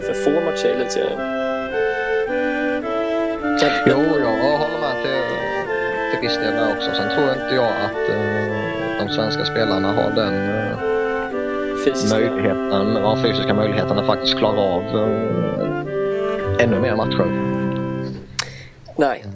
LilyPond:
<<
  \new Staff \with { instrumentName = "clarinet" } { \time 4/4 \tempo 4 = 106 d''2 e''4 fis''4 | g''4 e''4 f''4 a''4~ | a''4 ais''4 a''4 g''4 | fis''4 g''4 a''4. g''8 |
fis''2 g''4 fis''4 | d''4 e''2.~ | e''2. d''8 e''16 f''16 | d''4.~ d''16 c''2~ c''16 | }
  \new Staff \with { instrumentName = "clarinet" } { \time 4/4 b'2 c''2 | b'4 a'2. | d''2 c''4 d''4~ | d''2. cis''4 |
a'2 b'4 a'4 | g'1~ | g'2 a'4. f'8 | g'4. f'8 e'2 | }
  \new Staff \with { instrumentName = "cello" } { \time 4/4 g'2. a'4 | d'4 e'4 d'4. e'8 | f'4. g'8 f'8 e'8 d'4 | cis'4 d'8 e'8 fis'4 e'4 |
d'2. c'4 | d'4 c'2.~ | c'1~ | c'8 a8 b4 g2 | }
  \new Staff \with { instrumentName = "tuba" } { \time 4/4 g2 c'4 a4 | b4 cis'4 d'4. c'8 | ais2 a4 ais4~ | ais2 a2 |
d4 d'8 c'8 b4 a4 | b4 c'2 c4~ | c4 c'8 b8 a8 g8 f8 d8 | g4 g,4 c2 | }
>>